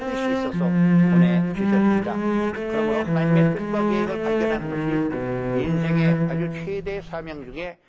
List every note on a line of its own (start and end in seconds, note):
0.00 0.51 C4
0.52 1.54 F3
1.54 2.03 G3
2.03 2.54 G#3
2.55 3.05 A3
3.05 3.57 E3
3.57 4.08 G#3
4.08 4.59 A3
4.59 5.10 D#3
5.13 5.63 B2
5.63 6.66 E3